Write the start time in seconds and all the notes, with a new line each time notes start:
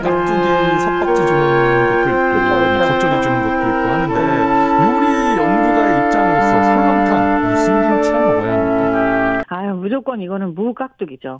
0.00 F3 F4 C5 G#5
1.03 A#3 C#5 G5
2.05 C4 C5
3.06 E4
3.58 A#4
4.08 C#4 A4 A5
5.36 D4 F5
6.38 G3 D4
7.42 A3 E5
7.90 D5
8.42 A2 C#4 E5
8.92 G4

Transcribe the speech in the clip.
깍두기 석박지 주는 곳도 있고 그쵸, 그쵸, 뭐 겉절이 그쵸. 주는 곳도 있고 하는데 네. 요리 연구가의 입장으로서 설렁탕 무슨 김치랑 먹어야 합니까? 아유 무조건 이거는 무깍두기죠.